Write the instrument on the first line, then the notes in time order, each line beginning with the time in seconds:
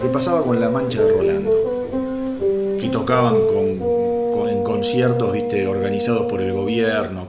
tuba
0.00 C4
0.45 B3
0.96 A3
1.19 G3
1.44 A3
1.64 B3
1.91 C4
2.39 G3
2.82 C4
3.08 A#3
3.28 A3
3.79 A#3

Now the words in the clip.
que pasaba con la mancha de Rolando, que tocaban en conciertos, viste, organizados por el gobierno,